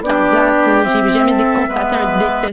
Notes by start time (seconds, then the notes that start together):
0.00 B3 D4 G4 D5
0.83 C4 E5
1.28 A4
1.68 G#3 B3 B4